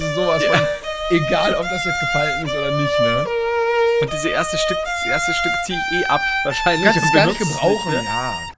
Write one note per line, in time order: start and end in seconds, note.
0.00 0.81 D5
0.83 1.62 D#5
1.62 2.43 F5
2.46 3.25 D5
3.25 4.06 A#4
4.08 4.85 D#5
4.85 5.66 F5
5.70 6.50 G5
6.50 7.28 A5
7.28 8.50 A#5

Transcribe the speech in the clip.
ist sowas Ja. von. Egal, ob das jetzt gefalten ist oder nicht, ne? Und diese erste Stück, das erste Stück ziehe ich eh ab, wahrscheinlich. Kannst es gar nicht es gebrauchen, mehr. ja.